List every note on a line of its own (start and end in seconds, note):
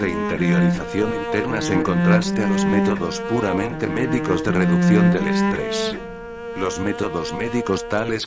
0.00 0.37 G#3
0.38 0.75 F3
0.77 1.49 A#3
1.49 1.86 D#3
1.87 2.22 F3
2.22 2.96 G3
2.97 3.70 A#3
3.70 4.44 D#3
4.47 5.18 F3
5.18 5.55 G3
5.57 5.94 A3
5.95 8.14 A#3